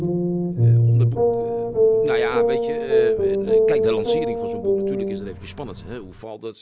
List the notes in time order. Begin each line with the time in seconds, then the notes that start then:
0.00 F3
0.57 A#2
1.15 A#3
1.74 A3
2.32 A#3
2.88 A3
3.17 G3
3.47 A3
4.05 A#3
4.63 G3